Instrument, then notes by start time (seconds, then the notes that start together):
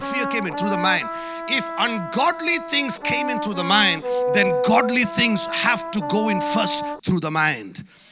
trombone
0.00 C#4
0.52 D4
1.00 E4
3.00 D4
3.51 C#4
4.00 B3
5.00 E4
5.99 D4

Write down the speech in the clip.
Fear came in through the mind. If ungodly things came in through the mind, then godly things have to go in first through the mind